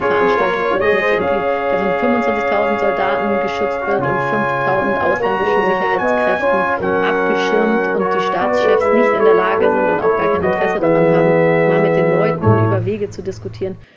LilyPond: <<
  \new Staff \with { instrumentName = "trumpet" } { \time 4/4 \tempo 4 = 150 cis''2 dis''4 f''4~ | f''1~ | f''2 gis''2~ | gis''4 ais''2 gis''4~ |
gis''4 fis''2. | cis''4 d''4 e''4 cis''4 | b'4 cis''4 dis''4 e''4~ | e''2. cis''4 | }
  \new Staff \with { instrumentName = "horn" } { \time 4/4 gis'4 ais'8 cis''4 c''8 cis''4~ | cis''1~ | cis''1~ | cis''4. b'8 cis''8 ais'8 dis''4 |
cis''4 ais'2.~ | ais'4 b'2 a'4~ | a'8 gis'8 a'8 cis''8 b'8 a'8 gis'4~ | gis'2. e'4 | }
  \new Staff \with { instrumentName = "trombone" } { \time 4/4 f'2 gis'2~ | gis'1~ | gis'4. fis'8 f'2~ | f'4 fis'2. |
f'4 cis'2. | fis'2 e'2 | d'4 e'4 fis'4 b4~ | b2. a4 | }
  \new Staff \with { instrumentName = "tuba" } { \time 4/4 cis'8 c'8 ais4 gis4 cis'4~ | cis'1~ | cis'2 cis2 | cis'8 b8 ais8 gis8 fis4 b4 |
cis'4 fis2.~ | fis4 b8 a8 gis4 a4 | b4 a8 gis8 fis4 e4~ | e2. a,4 | }
>>